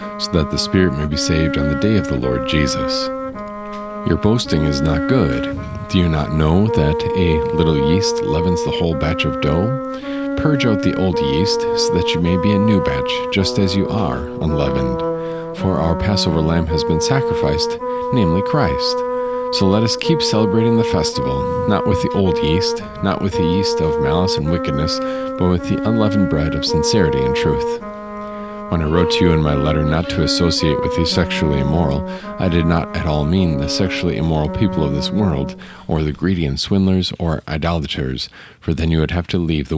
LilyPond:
\new Staff \with { instrumentName = "bassoon" } { \time 4/4 \tempo 4 = 54 gis4 cis'4 c'4 gis4 | cis'4 gis4 ais2 | c'4 cis'4 ais4 b4 | b,4 e4 fis4 ais4 |
b2 ais4 b4 | ais8 gis8 ais4 c'4 cis'4 | ais4 gis4 ais8 c'8 cis'8 b8 | fis4 gis4 cis4 fis4 | }